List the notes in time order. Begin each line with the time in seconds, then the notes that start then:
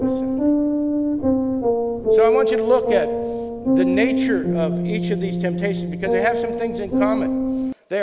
0.00 C4
0.38 D4
1.22 C4
1.61 A#3
2.04 A3
2.85 A#3
3.64 C4
4.43 F3
6.05 A#3
6.91 C4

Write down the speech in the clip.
Gethsemane. So I want you to look at the nature of each of these temptations because they have some things in common. They